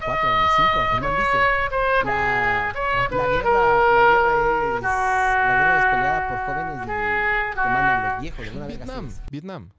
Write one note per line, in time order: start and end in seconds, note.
0.00 1.01 D#5
1.01 1.70 C#5
1.71 2.04 C5
2.04 2.73 G#4
2.74 3.09 C#5
3.11 3.44 B4
3.44 4.82 A#4
4.82 6.87 F#4
6.87 7.55 G#4
7.55 8.24 F#4